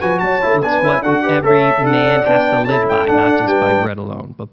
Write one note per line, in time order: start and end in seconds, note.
0.00 0.21 F3
0.00 0.41 F#4
0.00 0.21 B4
0.00 0.19 G#5
0.19 0.41 F#3
0.19 0.61 C#5
0.19 0.59 A5
0.41 0.62 A3
0.41 0.62 E4
0.61 0.81 B3
0.61 0.83 D4
0.61 1.02 B4
0.61 1.02 G#5
0.81 1.01 C#4
0.81 1.04 E4
1.01 1.42 D4
1.01 1.22 F#4
1.01 1.23 A4
1.01 1.43 F#5
1.22 1.42 G4
1.22 1.43 B4
1.42 1.82 A3
1.42 2.24 A4
1.42 1.84 C#5
1.42 1.85 E5
1.82 2.03 D4
1.82 2.65 D5
1.82 2.25 F#5
2.03 2.23 C#4
2.25 2.64 B3
2.25 2.66 D4
2.25 2.64 G5
2.64 3.05 C#4
2.64 3.06 E4
2.64 3.47 A4
2.64 2.85 A5
2.88 3.07 G5
3.06 3.87 D4
3.06 3.46 D4
3.06 3.47 F#5
3.46 3.87 G3
3.46 3.87 B4
3.46 3.87 G5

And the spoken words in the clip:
It's, it's what every man has to live by, not just by bread alone, but